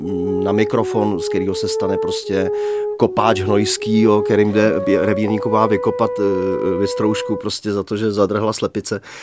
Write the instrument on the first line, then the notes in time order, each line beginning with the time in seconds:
horn
0.00 G#4
0.72 F#4
1.10 G#4
1.49 A4
2.22 G#4
3.00 F#4
3.75 G#4
4.50 C#5
5.23 B4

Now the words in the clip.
na mikrofon, z kterého se stane prostě kopáč hnojský, jo, kterým jde revírníková vykopat e, vystroušku prostě za to, že zadrhla slepice,